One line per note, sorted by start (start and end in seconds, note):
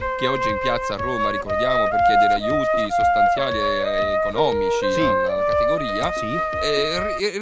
0.00 0.96 C5
0.96 1.44 C#5
1.46 1.91 D#5
1.91 2.39 F5
2.40 2.88 D#5
2.88 3.36 F5
3.36 3.84 C#5
3.84 4.32 D#5
4.34 4.81 A#4
4.81 5.28 C5
5.28 5.76 D5
5.76 7.20 D#5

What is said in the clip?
che oggi è in piazza a Roma, ricordiamo, per chiedere aiuti sostanziali e economici Sì. alla, alla categoria, sì. eh, eh,